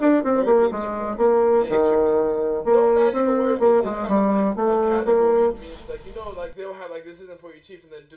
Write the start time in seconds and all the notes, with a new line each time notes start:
0.00 D4
0.23 C4
0.45 A#3
0.71 G#3
1.17 A#3
1.69 D#3
2.64 A#3
3.12 C4
3.59 A#3
3.84 G#3
4.08 G3
4.55 A3
5.05 A#3